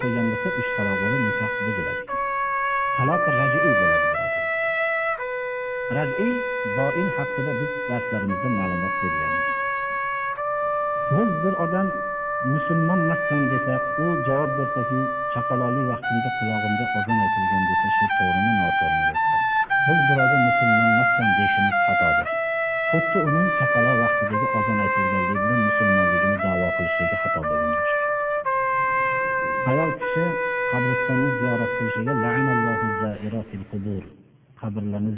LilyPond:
\new Staff \with { instrumentName = "trumpet" } { \time 4/4 \tempo 4 = 58 b'2 cis''4 d''4 | e''4 b'2. | cis''2 d''2~ | d''2.~ d''8 fis''8~ |
fis''8 a''4 g''4 a''8 g''8 f''8~ | f''8 g''8 f''8 e''4 d''4 c''8~ | c''8 d''4 e''4 d''4 c''8~ | c''4 b'2 a'4 | }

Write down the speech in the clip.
qo'ygan bo'lsa uch taloq bo'lib nikoh buziladi keyin taloq rajiy bo'ladi birodarlar. Rajiy boin haqida biz darslarimizda ma'lumot berganmiz. Biz bir odam musulmon emasman desa u javob bersaki chaqaloqlik vaqtimda qulog'imda ozon aytilgan desa shu to'g'rimi noto'g'rimi debdilar. Biz birovga musulmon emasman deyishimiz xatodir. Xuddi uning chaqaloq vaqtidagi ozon aytilganligi bilan musulmonligini da'vo qilishligi xato bo'lganga o'xshagan. Ayol kishi qabristonni ziyorat qilishiga qabrlarni